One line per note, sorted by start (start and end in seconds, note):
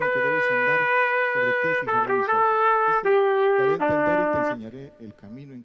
0.00 1.87 B4
1.87 2.06 A4
2.08 2.27 G4
2.27 3.04 A4
3.04 3.80 G4
3.80 4.57 D4